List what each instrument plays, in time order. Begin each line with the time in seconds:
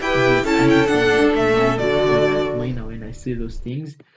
0.00 cello E4, viola G4, violin B4 G5
0.43 cello C#4, viola E4, violin A4 A5
0.69 violin G5
0.86 viola D4, cello D4, violin F#5
1.34 cello A3, violin E5
1.56 viola C#4
1.78 cello D3, viola F#4, violin D5